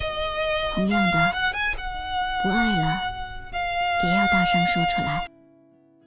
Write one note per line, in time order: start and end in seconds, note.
0.00 0.88 D#5
0.90 1.33 F5
1.33 1.53 F#5
1.53 1.75 G#5
1.77 3.51 F#5
3.51 5.27 F5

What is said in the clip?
同样的，不爱了也要大声说出来，